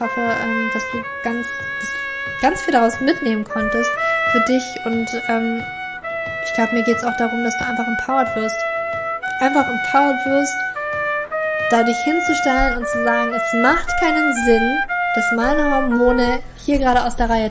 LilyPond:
\new Staff \with { instrumentName = "trumpet" } { \time 4/4 \tempo 4 = 117 c''2 cis''2~ | cis''2~ cis''8. d''4 e''16~ | e''8. fis''2. e''16~ | e''4.~ e''16 fis''2 e''16~ |
e''2 fis''2~ | fis''4 d''4 dis''4 f''4~ | f''4 d''4 e''4 f''4 | g''4 f''4 d''4 ais'4 | }